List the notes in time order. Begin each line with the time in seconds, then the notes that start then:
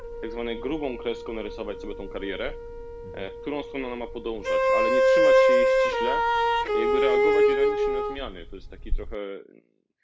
0.00 A#4
4.44 C5
5.92 A#4
6.67 G#4